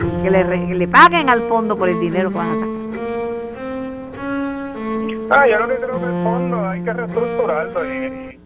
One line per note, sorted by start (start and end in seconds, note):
0.01 1.19 F3
1.19 1.78 A#3
1.82 2.10 A3
2.10 2.34 G3
2.34 2.94 A3
2.95 3.54 A#3
3.54 4.14 C4
4.16 4.74 C#4
4.74 5.34 A3
5.35 5.94 A#3
5.94 7.13 F3
7.14 7.73 A#3
7.73 8.31 C4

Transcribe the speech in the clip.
le, paguen al fondo por el dinero que van a sacar. Ah, yo lo que creo que el fondo hay que reestructurarlo y,